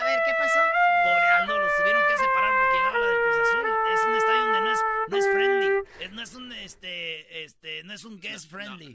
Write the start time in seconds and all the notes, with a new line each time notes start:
0.00 E5
0.73 F5
1.47 D5
2.18 C5
2.93 A#4
3.63 A4
5.12 G4